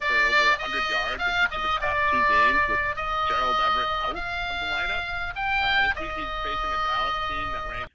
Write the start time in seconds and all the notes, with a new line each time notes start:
0.01 D5
0.58 D#5
1.18 F5
1.50 D#5
1.81 D5
2.96 D#5
4.14 F5
5.35 G5
5.95 D#5